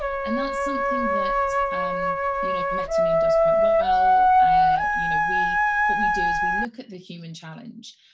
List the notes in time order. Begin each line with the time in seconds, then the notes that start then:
0.00 C#5
2.87 E5
3.81 F#5
4.76 G#5